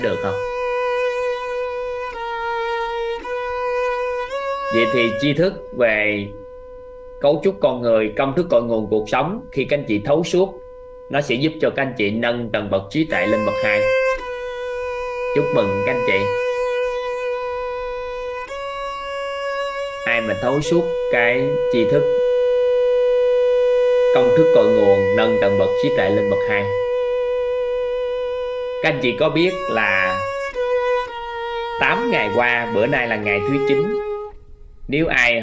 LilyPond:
\new Staff \with { instrumentName = "violin" } { \time 4/4 \tempo 4 = 56 b'2 ais'4 b'4 | cis''4 b'2.~ | b'1~ | b'16 c''4 b'2~ b'8.~ |
b'4~ b'16 cis''2 b'8.~ | b'1~ | b'2.~ b'8 cis''8~ | cis''8 b'8 ais'2 gis'4 | }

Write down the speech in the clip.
được không? Vậy thì tri thức về cấu trúc con người, công thức cội nguồn cuộc sống khi các anh chị thấu suốt, nó sẽ giúp cho các anh chị nâng tầng bậc trí tuệ lên bậc hai chúc mừng các anh chị. Ai mà thấu suốt cái tri thức, công thức cội nguồn, nâng tầng bậc trí tuệ lên bậc hai. Các anh chị có biết là 8 ngày qua, bữa nay là ngày thứ 9 nếu ai